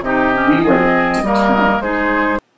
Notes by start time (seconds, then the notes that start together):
0.00 C3 D#4 G4 D#5
0.34 C#4
0.62 F3 C4 G#4
1.22 G3 A#3 A#4
1.79 G#3 D#4 G#4 C5